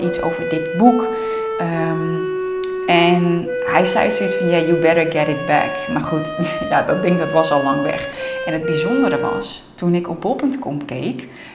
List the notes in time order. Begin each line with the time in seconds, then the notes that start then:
0.00 B4
0.83 A4
1.73 F#4
3.43 B4
5.14 C#5
6.03 D#5
6.86 C#5
8.15 C5
8.60 A#4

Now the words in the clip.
iets over dit boek. Um, en hij zei zoiets van, yeah, you better get it back. Maar goed, ja, dat ding dat was al lang weg. En het bijzondere was, toen ik op bol.com keek,